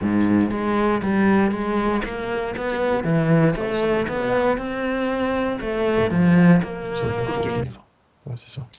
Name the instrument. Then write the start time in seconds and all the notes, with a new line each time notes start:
cello
0.01 G#2
0.50 G#3
1.02 G3
1.51 G#3
2.04 A#3
2.57 B3
3.04 E3
3.56 A3
4.07 B3
4.57 C4
5.60 A3
6.10 F3
6.62 A#3